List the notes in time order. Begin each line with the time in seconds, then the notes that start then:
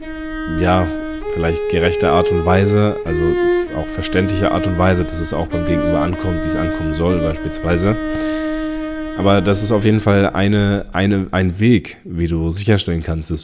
0.00 D#4
1.21 G#4
3.07 F4
3.66 D#4
5.50 D4
6.11 D#4
7.07 D4
7.33 D#4